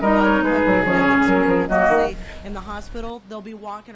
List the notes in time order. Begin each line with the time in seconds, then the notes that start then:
0.00 G3 D#4 A#4 D#5
0.22 C#5
0.41 G#3 G#4 B4
0.66 F#3
0.84 F3 C#4 C#5
1.07 C#3
1.26 F#3 A#4
1.46 F3
1.68 F#3 A#3 F#4 D#5
1.88 D#3